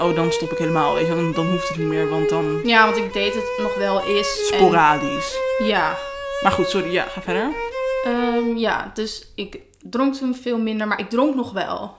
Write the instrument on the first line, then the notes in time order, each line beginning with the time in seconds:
violin
0.00 A#4
0.44 B4
1.32 C#5
1.77 G#4
2.64 A#4
3.10 B4
3.98 C#5
4.36 G#4
4.86 C#5
5.30 C5
5.73 C#5
7.26 A4
7.50 A#4
7.71 C5
8.14 A#4